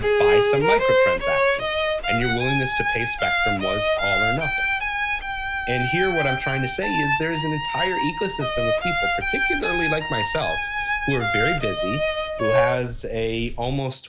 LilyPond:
\new Staff \with { instrumentName = "violin" } { \time 4/4 \tempo 4 = 150 gis'4. ais'8 c''4 cis''4 | dis''4 f''8 fis''8 gis''2 | f''4 dis''4 f''4 g''4 | gis''4 g''2.~ |
g''4 a''4 ais''2~ | ais''4 dis''4 f''4 g''4 | gis''4 ais''4 gis''2 | f''4 dis''2 cis''4 | }